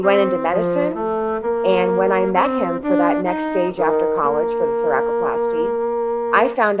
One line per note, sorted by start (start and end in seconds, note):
0.02 0.49 C4
0.51 0.94 F3
0.94 1.41 A3
1.42 2.33 A#3
2.33 2.80 C4
2.82 3.24 D4
3.24 3.71 D#4
3.76 4.21 D#3
4.21 6.56 A#3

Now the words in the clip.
went into medicine. And when I met him for that next stage after college for the thoracoplasty, I found